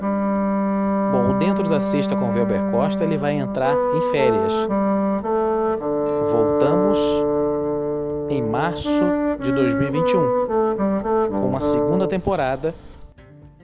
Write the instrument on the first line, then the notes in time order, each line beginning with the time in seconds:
bassoon
0.00 G3
3.61 B3
4.16 A3
4.68 G3
5.22 A3
5.79 D3
8.82 D4
9.38 C#4
9.92 B3
10.47 A3
10.77 G3
11.02 A3
11.28 G2
11.57 D3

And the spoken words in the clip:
Bom, o Dentro da Sexta com Velber Costa ele vai entrar em férias. Voltamos em março de 2021 com uma segunda temporada